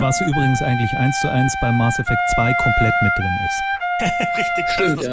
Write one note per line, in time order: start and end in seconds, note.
0.00 0.29 F5
0.31 2.05 G5
2.05 3.20 F5
3.20 3.78 G5
3.80 4.95 F5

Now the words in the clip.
Was übrigens eigentlich eigentlich eins zu eins bei Mass Effect 2 komplett mit drin ist. Richtig, Stimmt, das ja.